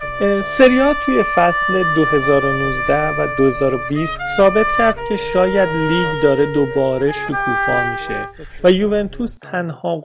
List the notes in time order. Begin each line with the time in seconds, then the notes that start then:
0.00 D5
3.94 D#5
4.18 F5
4.43 D5
4.96 A#4
7.06 G#4
7.31 G4